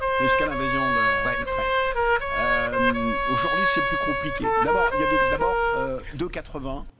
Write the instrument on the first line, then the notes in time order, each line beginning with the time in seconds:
oboe
0.00 C5
0.49 C#5
1.45 C5
1.94 A#4
2.20 C#5
2.71 C5
2.93 C#5
4.42 A4
4.66 A#4
4.90 C5
5.39 A#4